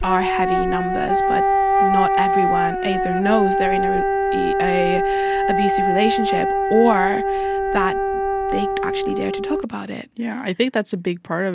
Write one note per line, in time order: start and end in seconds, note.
0.01 1.08 F#4
1.08 2.68 G4
2.68 3.20 F#4
3.20 9.63 G4